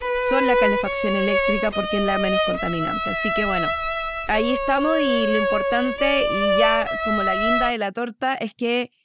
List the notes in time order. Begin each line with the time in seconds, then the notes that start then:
0.00 B4
0.84 C#5
1.72 D#5
2.56 E5
4.31 C#5
5.98 D5
6.86 E5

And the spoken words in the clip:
son la calefacción eléctrica porque es la menos contaminante. Así que bueno, ahí estamos y lo importante y ya como la guinda de la torta es que